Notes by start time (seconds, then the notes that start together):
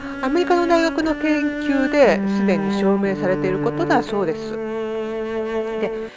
0.00 C#4
1.06 D4
2.03 G3
3.05 D3
4.06 A3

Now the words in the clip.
アメリカの大学の研究ですでに証明されていることだそうです。で